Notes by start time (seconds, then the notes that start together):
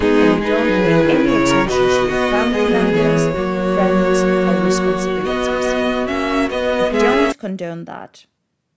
0.00 G#3 B3 D#4 G#4
0.39 D#4 G#4 B4
0.67 F#3
0.85 E3 E4
1.04 D#3
1.24 C#3 C#5
1.46 A#4
1.66 B2 F#4 B4 D#5
2.07 B3 F#4
2.32 A#3
2.51 G#3 G#4
2.70 F#3
2.92 E3 C#5
3.33 F#3 A#3 F#4
5.24 B3 D#5
6.06 A#3 C#4 E5
6.50 B3 D#5
6.91 G#3 G#4 E5
7.14 A#3 C#4